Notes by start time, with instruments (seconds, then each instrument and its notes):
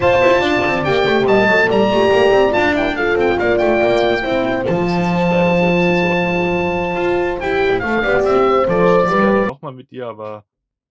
0.00 horn F4 C5, double bass F4, oboe A5
0.21 double bass E4
0.40 double bass D4, horn D5
0.64 double bass C4
0.84 double bass A#3, horn G4, oboe G5
1.05 double bass A3
1.25 double bass G3, horn D#5, oboe A5
1.47 double bass F#3, horn A4
1.68 double bass G3, horn D5, oboe A#5
1.89 double bass A3, horn G4
2.11 double bass A#3
2.31 double bass C4
2.51 double bass D4, horn F4, oboe A5
2.74 horn E4, oboe G5
2.95 horn F4 A4, oboe F5
3.15 double bass C4, oboe G5
3.39 double bass A#3, horn D5, oboe F5
3.57 double bass A3, oboe G5
3.81 double bass A#3
4.21 double bass C4, horn E4 C5
4.65 double bass F3, horn F4, oboe A5
6.95 double bass F4
7.40 double bass E4, horn G4, oboe G5
7.79 double bass A3, horn A4, oboe F5
8.01 double bass B3, horn G4 D5
8.24 double bass C4, oboe E5
8.47 horn C5
8.67 double bass F3, horn A4, oboe D5
9.06 double bass G3, horn G4 B4